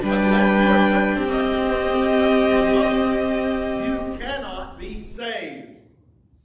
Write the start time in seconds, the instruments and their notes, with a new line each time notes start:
0.00 cello G3, viola D4, violin B4 G5
1.15 cello C4, violin G4
1.29 viola C4, violin D#5